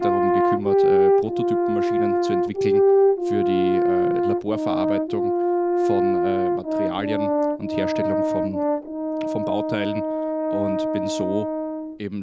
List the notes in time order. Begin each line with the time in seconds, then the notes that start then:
0.00 F4
0.61 G4
1.26 F4
2.54 G4
3.16 F4
4.45 D#4
5.07 F4
6.62 D#4
6.96 D4
7.59 D#4
8.50 D4
8.84 D#4